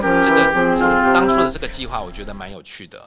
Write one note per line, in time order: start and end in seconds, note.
0.00 0.26 F3
0.00 0.50 C#4
0.00 0.76 G4
0.00 0.51 A#4
0.26 0.51 E3
0.52 0.79 F3
0.52 1.52 C4
0.52 1.01 G#4
0.79 1.02 F2
0.79 1.26 F4
1.01 1.52 C3
1.01 1.51 G4
1.26 1.51 E4